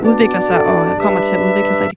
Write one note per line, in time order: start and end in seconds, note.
0.00 0.48 B3
0.00 1.91 D4
0.00 0.97 F#4
0.00 0.99 D5
0.48 0.95 A3
0.96 1.91 G3
0.96 1.91 B4
0.96 1.91 E5